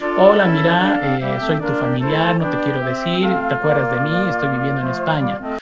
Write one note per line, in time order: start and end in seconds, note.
0.00 0.38 D4
0.00 0.38 F4
0.00 1.20 A4
0.00 0.39 D5
0.39 0.78 C#4
0.39 0.80 E4
0.39 0.80 E5
0.78 1.18 D4
0.78 0.99 D4
0.78 1.20 F5
0.99 1.19 C4
1.20 1.40 G3
1.20 1.39 A#3
1.20 1.60 G4
1.20 1.59 E5
1.39 1.60 A3
1.39 1.58 C4
1.58 1.98 A#3
1.58 1.98 D4
1.58 1.83 F4
1.58 1.99 D5
1.83 1.99 G4
1.98 2.38 A3
1.98 2.39 E4
1.98 2.39 A4
1.98 2.38 C5
2.38 2.81 B3
2.38 2.79 D4
2.38 3.21 G4
2.38 2.78 D5
2.80 3.20 C4
2.80 3.59 C4
2.80 3.20 E5
3.20 3.60 A3
3.20 5.59 F4
3.20 3.61 F5
3.59 4.79 A#3
3.59 4.00 A#3
3.59 4.80 D5
4.00 4.80 A#2
4.80 5.18 F3
4.80 5.20 A3
4.80 5.19 C5
5.18 5.38 G3
5.18 5.39 A#3
5.18 5.39 D5
5.39 5.59 A3
5.39 5.59 C4
5.39 5.59 D#5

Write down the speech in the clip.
Hola, mira, eh, soy tu familiar, no te quiero decir, ¿te acuerdas de mí? Estoy viviendo en España.